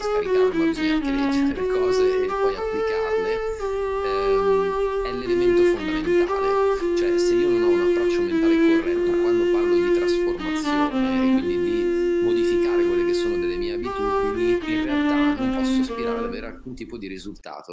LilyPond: \new Staff \with { instrumentName = "viola" } { \time 4/4 \tempo 4 = 117 gis'8 fis'8 e'8 dis'8 cis'4 fis'4~ | fis'8 g'8 a'2 g'4~ | g'2~ g'16 f'4 dis'8 f'16~ | f'16 g'4 f'2~ f'8.~ |
f'16 e'4 f'2~ f'8.~ | f'16 dis'8 d'8 c'4 f'4.~ f'16~ | f'2. g'4 | f'8 dis'8 d'4 c'4 ais4 | }